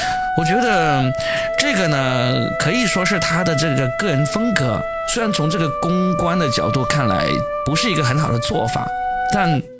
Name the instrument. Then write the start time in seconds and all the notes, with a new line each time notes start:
flute
0.00 F#5
1.02 E5
5.20 D5
8.53 F#5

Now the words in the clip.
我觉得这个呢，可以说是她的这个个人风格。虽然从这个公关的角度看来，不是一个很好的做法，但